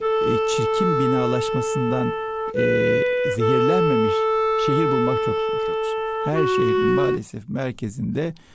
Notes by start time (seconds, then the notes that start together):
0.00 A4
2.54 B4
3.38 A4
6.33 F#4